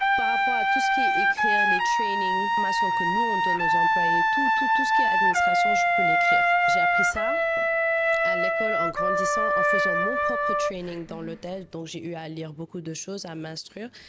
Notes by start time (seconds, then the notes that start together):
0.00 G5
1.36 G#5
1.79 A#5
3.59 A5
5.34 F5
7.15 E5
8.95 D5